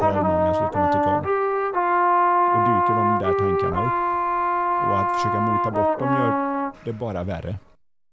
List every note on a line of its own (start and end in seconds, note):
0.00 0.12 D#4
0.13 0.22 D4
0.22 0.72 D#4
0.73 1.23 D4
1.23 1.73 G4
1.73 3.23 F4
3.23 3.73 G4
3.74 5.73 F4
5.73 5.98 D#4
5.98 6.73 C#4